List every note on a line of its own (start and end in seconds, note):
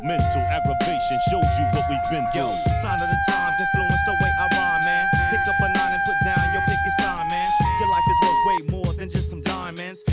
0.00 2.85 F5
2.85 7.14 G5
7.16 7.64 G#5
7.64 8.58 A#5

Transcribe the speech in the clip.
Mental aggravation shows you what we've been through. Yo, sign of the times influence the way I rhyme, man. Pick up a nine and put down your picket sign, man. Your life is worth way more than just some diamonds.